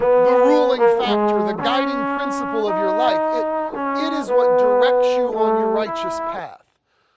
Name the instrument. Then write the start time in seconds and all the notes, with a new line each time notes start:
trombone
0.00 B3
0.77 A#3
1.05 G#3
1.60 C#4
2.66 D#4
3.74 C#4
4.26 B3
5.33 A3
5.85 E4